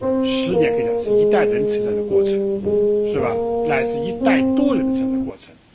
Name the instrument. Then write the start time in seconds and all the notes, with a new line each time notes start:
tuba
0.01 C4
0.52 A#3
1.04 G#3
2.09 G3
2.64 G#3
3.17 A#3
4.20 C4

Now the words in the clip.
十年可以讲是一代人成长的过程，是吧？乃至一代多人的成长过程，